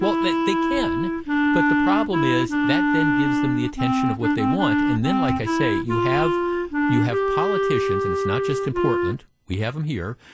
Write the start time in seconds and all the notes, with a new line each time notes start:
0.00 E4
1.26 D4
2.09 E4
2.48 D4
3.75 C4
4.20 D4
4.36 C4
4.57 D4
5.00 C4
5.43 E4
5.87 F4
6.69 D4
7.09 G4
8.72 F4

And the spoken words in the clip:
Well, they, they can, but the problem is that then gives them the attention of what they want. And then, like I say, you have, you have politicians, and it's not just in Portland, we have them here.